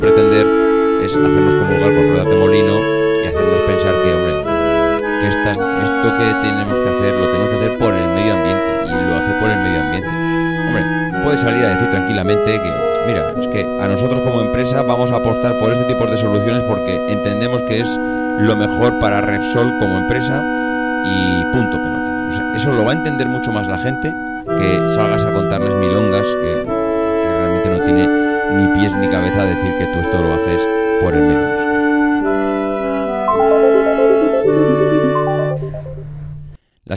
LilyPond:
<<
  \new Staff \with { instrumentName = "clarinet" } { \time 4/4 \tempo 4 = 54 a'4. b'8 cis''4 dis''4 | e''8 gis''8 fis''4 dis''4 e''4 | fis''4 gis''4 fis''4 e''4 | dis''1 |
fis''1~ | fis''2 e''4 d''4 | e''4 fis''4 g''2 | fis''4 e''2 d''4 | }
  \new Staff \with { instrumentName = "viola" } { \time 4/4 e'4 fis'8 gis'8 a'2 | b'4 cis''4 b'4. ais'8 | b'2 ais'4 b'4~ | b'1~ |
b'1~ | b'1 | a'2 b'4 a'4~ | a'4 b'4 a'2 | }
  \new Staff \with { instrumentName = "clarinet" } { \time 4/4 cis'4 d'4 e'4 fis'4 | e'8 dis'8 cis'4 fis'4 e'4 | dis'4 e'8 dis'8 cis'4 gis'4 | fis'1 |
dis'1~ | dis'2 g'4 fis'4 | e'4 d'2 e'4 | d'4. cis'16 b16 cis'4 fis'4 | }
  \new Staff \with { instrumentName = "tuba" } { \time 4/4 a4 d4 a4 gis8 fis8 | gis4 ais4 b4 cis'4 | b4 e4 fis4 gis8 ais8 | b1~ |
b1~ | b2 e4 b4 | cis'4 d'4 b4 cis'4 | d'4 g4 a4 d4 | }
>>